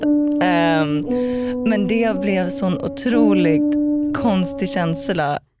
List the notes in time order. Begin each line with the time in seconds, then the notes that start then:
0.00 D4
1.07 B3
2.09 C#4
3.11 D4
4.15 C#4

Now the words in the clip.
det. Ehm, men det blev sån otroligt konstig känsla